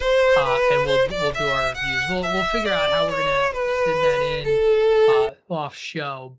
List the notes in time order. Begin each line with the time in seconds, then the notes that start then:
0.00 C5
0.44 B4
0.86 C5
1.10 D5
1.34 E5
1.74 F#5
2.22 E5
2.65 D5
3.09 C#5
3.53 B4
4.44 A4